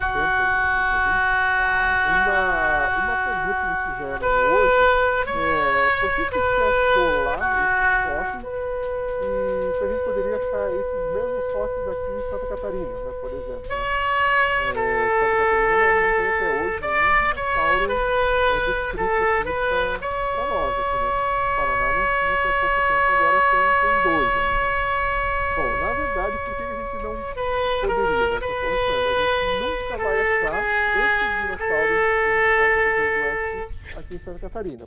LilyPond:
\new Staff \with { instrumentName = "oboe" } { \time 4/4 \tempo 4 = 57 fis'1 | b'4 cis''4 b'4 fis'4 | b'1~ | b'4 cis''4 a'2 |
d''8 cis''8 b'4 a'8 b'8 cis''4~ | cis''1~ | cis''2 b'8 ais'8 b'4~ | b'8 a'8 gis'4 a'2 | }